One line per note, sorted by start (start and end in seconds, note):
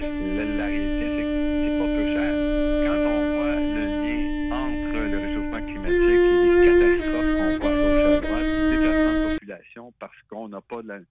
0.00 5.87 D4
5.87 6.99 F4
6.99 7.58 D#4
7.62 8.21 D4
8.22 9.38 D#4